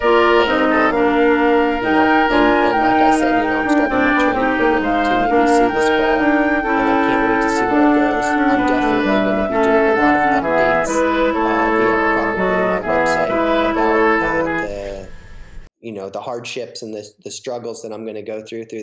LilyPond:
<<
  \new Staff \with { instrumentName = "flute" } { \time 4/4 \tempo 4 = 131 d''4 dis''4 f''2 | g''4 gis''4 g''4 f''8 g''8~ | g''2~ g''8 f''4.~ | f''8 g''2.~ g''8~ |
g''8 fis''2.~ fis''16 e''16~ | e''4.~ e''16 fis''4 e''4 b'16~ | b'8. cis''2~ cis''16 dis''4 | e''2 cis''4 b'4 | }
  \new Staff \with { instrumentName = "oboe" } { \time 4/4 ais'4. a'8 ais'2~ | ais'1~ | ais'8 d''4 g'4 c''4 ais'8~ | ais'2~ ais'8 a'4.~ |
a'2~ a'8. b'4~ b'16~ | b'8. a'2 gis'4 b'16~ | b'8. a'2.~ a'16 | gis'4 b'4 a'4. gis'8 | }
  \new Staff \with { instrumentName = "clarinet" } { \time 4/4 f'4 dis'4 d'2 | dis'4 f'4 dis'2~ | dis'8 d'4 dis'2 d'8~ | d'8 dis'2 e'4.~ |
e'8. d'2.~ d'16~ | d'8. cis'4 d'8 cis'8 b4 e'16~ | e'2. fis'4 | b4 e'2. | }
  \new Staff \with { instrumentName = "bassoon" } { \time 4/4 ais4 c'4 ais2 | dis'4 d'4 dis'2 | d'8 c'8 b8 c'8 ais8 gis4 ais8~ | ais8 dis4 d'4 cis'4.~ |
cis'8. d'4. cis'8 b8 a8 g16~ | g8. a4 d4 e4 gis16~ | gis8. a4~ a16 gis4 fis4 | e4 gis4 a4 e4 | }
>>